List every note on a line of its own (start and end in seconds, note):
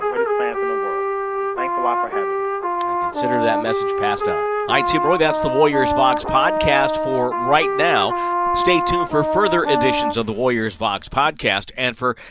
0.00 0.13 G#4
0.15 0.26 A#4
0.26 0.52 G#4
0.53 1.56 G4
1.56 2.08 F4
2.11 2.62 G4
2.62 3.14 F4
3.14 3.65 D4
3.65 4.18 G4
4.20 4.68 G#4
4.68 5.21 F4
5.21 5.70 D#4
5.70 6.22 D4
6.26 7.30 D#4
7.30 7.57 F4
7.59 8.08 G4
8.08 9.10 F4
9.10 9.62 D#4
9.64 10.16 D4